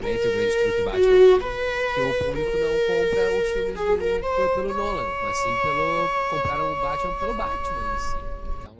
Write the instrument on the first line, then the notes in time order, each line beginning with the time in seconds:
viola
0.02 A#4
0.93 F#4
1.40 B4
2.34 A#4
3.75 G#4
4.00 A#4
4.21 C5
4.68 C#5